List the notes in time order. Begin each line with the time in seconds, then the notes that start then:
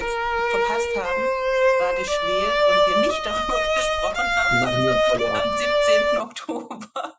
0.00 A#4
1.03 C5
2.07 D5
3.09 D#5
4.14 F5
4.65 D#5
5.18 D5